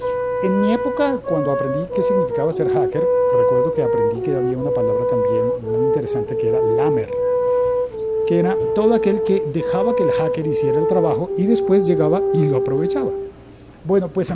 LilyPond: \new Staff \with { instrumentName = "horn" } { \time 4/4 \tempo 4 = 144 b'2. cis''4~ | cis''8 b'4 ais'8 fis'4 b'4~ | b'4 ais'4 fis'4 b'4~ | b'4. a'4 gis'8 a'4~ |
a'4 b'2 a'4~ | a'2. b'4~ | b'4 a'2 g'4~ | g'1 | }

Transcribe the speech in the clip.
en mi época, cuando aprendí qué significaba ser hacker, recuerdo que aprendí que había una palabra también muy interesante que era lamer, que era todo aquel que dejaba que el hacker hiciera el trabajo y después llegaba y lo aprovechaba. Bueno, pues a